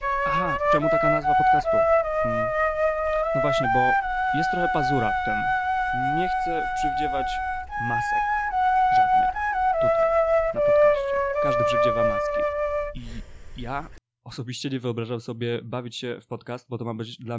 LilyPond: \new Staff \with { instrumentName = "flute" } { \time 4/4 \tempo 4 = 148 cis''4. d''8 e''4 fis''4 | e''4 dis''2. | e''4 g''4 fis''2~ | fis''1~ |
fis''2. gis''4~ | gis''4 fis''2 gis''8 fis''8 | e''2 d''4 cis''4 | d''1 | }